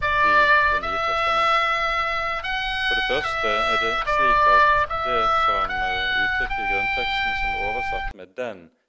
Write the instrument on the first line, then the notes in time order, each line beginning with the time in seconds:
oboe
0.01 D5
0.81 E5
2.43 F#5
3.23 E5
4.05 D5
4.89 E5
5.68 F#5
6.49 G5